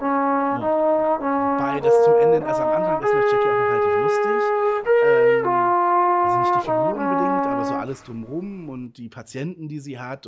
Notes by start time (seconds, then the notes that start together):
0.00 C#4
0.60 D#4
1.20 C#4
1.80 A#3
2.41 D#4
3.02 G#4
4.85 A#4
5.44 F4
6.65 D#4
6.95 C#4